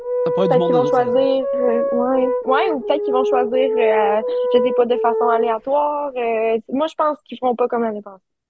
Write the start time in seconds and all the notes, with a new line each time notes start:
0.00 B4
1.39 C#5
2.10 B4
2.43 A4
2.80 G#4
3.50 A4
4.19 B4
4.88 A4